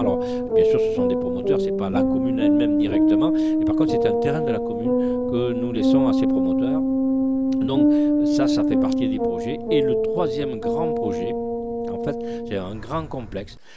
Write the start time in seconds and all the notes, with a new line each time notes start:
0.00 B3
0.49 A3
0.95 B3
1.43 G3
1.92 C4
2.38 D4
2.90 D#4
3.88 A#3
4.83 B3
5.79 C4
7.74 D4
8.70 C4
9.18 A#3
9.66 A3
10.62 A#3